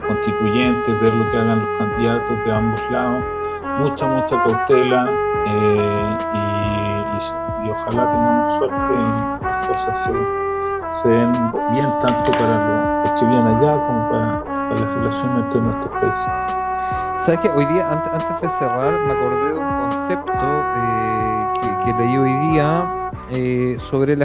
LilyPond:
\new Staff \with { instrumentName = "trombone" } { \time 4/4 \tempo 4 = 83 gis'1~ | gis'4 cis'8 dis'8 f'16 fis'16 gis'16 fis'16 gis'4 | e'2. d'4 | cis'4 fis'4 g'4 e'4 |
d'1 | cis'2 fis'2 | e'4. fis'8 gis'4 cis'4 | fis'1 | }